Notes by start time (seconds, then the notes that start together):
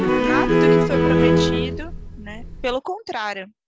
0.00 D#3 B3 F#4
0.07 B4
0.23 B2 D#4
0.47 E3 E4 G#4
0.88 E2 G#3 B3 E4